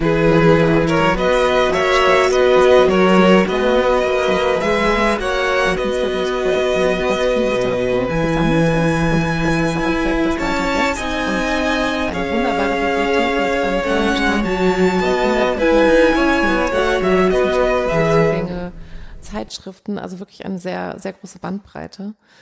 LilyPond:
<<
  \new Staff \with { instrumentName = "violin" } { \time 4/4 \tempo 4 = 104 b'4. cis''8 dis''4 e''4 | dis''4 cis''4 dis''2 | e''4 fis''4 dis''2~ | dis''2 gis''2~ |
gis''2 a''4 gis''4~ | gis''4 f''2. | fis''4 a''2 gis''4~ | gis''4 fis''8 e''8 dis''4 e''4 | }
  \new Staff \with { instrumentName = "violin" } { \time 4/4 gis'4. ais'8 b'4 cis''4 | b'4 ais'4 b'2~ | b'4 cis''4 b'2~ | b'1~ |
b'2 cis''4 dis''4~ | dis''4 cis''2.~ | cis''2 dis''4 b'4 | cis''2 b'2 | }
  \new Staff \with { instrumentName = "viola" } { \time 4/4 e'2 fis'2~ | fis'1 | gis'4 fis'2.~ | fis'2 e'2~ |
e'2. dis'4~ | dis'4 gis'2. | cis'4 fis'2 e'4~ | e'4 fis'2 gis'4 | }
  \new Staff \with { instrumentName = "cello" } { \time 4/4 e2 b4 ais4 | b4 fis4 b4 ais4 | gis4 ais4 b2~ | b4 b,4 e2~ |
e4 e'4 cis'4 c'4~ | c'4 cis'2. | a8 gis8 fis4 b4 e'8 dis'8 | cis'8 b8 a8 fis8 b4 e4 | }
>>